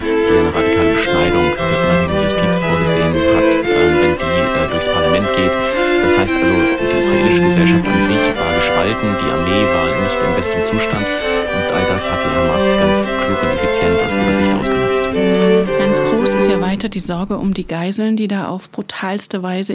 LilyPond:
<<
  \new Staff \with { instrumentName = "violin" } { \time 4/4 \tempo 4 = 115 a'4 e''4 f''4 e''4 | d''4 e''8 d''8 c''4 f''4 | e''4 d''4 e''4 f''4 | g''4 a''2 g''4 |
f''4 e''2.~ | e''4 fis''4 g''8 fis''8 e''4 | d''4 e''4 f''2 | e''4 d''4 c''4 b'4 | }
  \new Staff \with { instrumentName = "violin" } { \time 4/4 e'4 a'4 c''8 b'8 c''4 | b'2 c''8 b'8 a'8 b'8 | c''4 d''4 c''4. b'8 | c''2. b'8 c''8 |
d''4 c''2.~ | c''8 e''8 d''2~ d''8 c''8~ | c''8 b'8 c''2 b'4 | g'4 a'4 g'8 fis'8 g'4 | }
  \new Staff \with { instrumentName = "viola" } { \time 4/4 c'8 d'8 e'4 f'4 g'4~ | g'4 gis'4 e'4 f'4 | g'2. f'4 | e'4 f'4. e'8 d'4 |
g'1 | a'8 c''8 b'8 a'8 g'2~ | g'2 a'4 d'4 | c'4. a8 d'2 | }
  \new Staff \with { instrumentName = "cello" } { \time 4/4 a8 b8 c'8 a8 d4 e8 f8 | g8 f8 e4 a4 d'4 | c'4 b4 c'4 d'4 | c'8 ais8 a8 g8 f4 g8 a8 |
b4 c'2 b4 | a4 d'8 c'8 b4 c'4 | g4 c'8 b8 a4 g4 | c'4 fis4 d4 g4 | }
>>